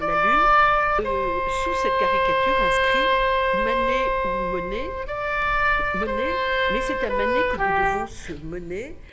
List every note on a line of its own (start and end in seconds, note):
0.00 1.01 D5
1.03 5.06 C5
5.06 6.06 D5
6.06 7.07 C5
7.08 7.58 B4
7.58 8.08 G4